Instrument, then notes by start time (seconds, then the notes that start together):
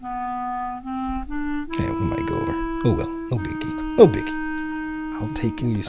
clarinet
0.00 B3
0.81 C4
1.27 D4
1.66 E4
3.33 D#4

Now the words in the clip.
Yeah, we might go over. Oh well, no biggie, no biggie. I'll take it.